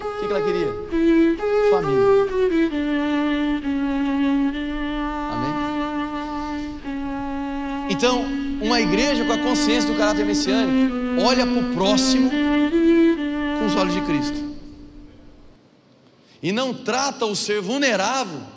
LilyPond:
\new Staff \with { instrumentName = "viola" } { \time 4/4 \tempo 4 = 132 gis'2 e'4 gis'4 | g'4 fis'8 e'8 d'2 | cis'2 d'2~ | d'2. cis'4~ |
cis'2. d'4~ | d'2. c'4 | b2 c'4 d'4 | e'4 d'2. | }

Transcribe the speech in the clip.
que, que ela queria? Família. Amém? Então, uma igreja com a consciência do caráter messiânico, olha para o próximo com os olhos de Cristo. E não trata o ser vulnerável